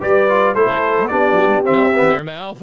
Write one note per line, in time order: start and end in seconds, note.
0.00 0.55 G3
0.00 0.28 G4
0.00 0.54 B4
0.00 0.54 D5
0.28 0.55 F4
0.54 1.10 A3
0.54 1.09 E4
0.54 1.09 A4
0.54 1.07 C5
1.07 1.64 B3
1.07 1.64 D4
1.07 2.19 G4
1.07 1.62 D5
1.64 2.19 C4
1.64 1.91 C4
1.64 2.19 E5
1.94 2.19 B3